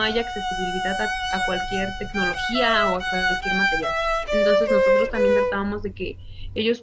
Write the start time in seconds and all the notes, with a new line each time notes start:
0.00 F#5
2.13 G5
2.33 F#5
2.54 E5
3.00 F#5
3.41 G5
3.82 E5
4.27 D5
4.66 C5
5.14 B4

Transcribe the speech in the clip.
haya accesibilidad a, cualquier tecnología o a cualquier material. Entonces nosotros también tratábamos de que ellos